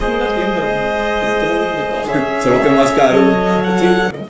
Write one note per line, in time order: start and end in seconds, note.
0.00 2.06 G#3
0.00 3.09 G#4
0.00 2.08 C5
0.00 2.06 D#5
2.07 3.10 C#4
2.07 4.11 C#5
2.07 3.10 E5
3.10 4.11 F#3
3.10 4.11 A4
3.10 3.62 D#5
3.63 4.11 F#5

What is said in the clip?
como una tienda, güey. Y te venden de todo, güey. Solo que más caro, güey. Sí, refrescos.